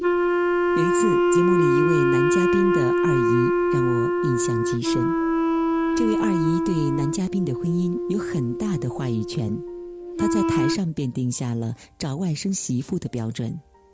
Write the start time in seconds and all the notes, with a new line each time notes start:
0.00 F4
4.81 E4
7.19 F4
10.16 E4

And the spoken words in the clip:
有一次节目里一位男嘉宾的二姨让我印象极深，这位二姨对男嘉宾的婚姻有很大的话语权。他在台上便定下了找外甥媳妇的标准，